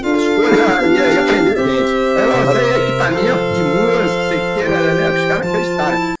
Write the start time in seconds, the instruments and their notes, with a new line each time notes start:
0.00 tuba D4, clarinet F4, horn A4, violin F5
0.41 clarinet E4
0.77 tuba B3, clarinet D4, horn G4
1.54 tuba C4, clarinet G4, horn C5, violin E5
2.33 tuba C3
2.71 clarinet A#4
3.10 tuba F3, clarinet A4, violin F5
4.62 tuba E3, clarinet G4, violin G5
5.41 tuba F3, clarinet F4, violin A5
5.81 clarinet E4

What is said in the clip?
escolha, ia, ia aprender a gente. Aí, não, isso aí é equipamento de músico, você quer, né? Os caras acreditaram.